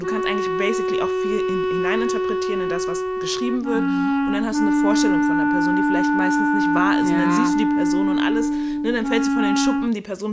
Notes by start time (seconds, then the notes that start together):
0.00 F#4
3.60 C#4
4.49 D4
8.99 C#4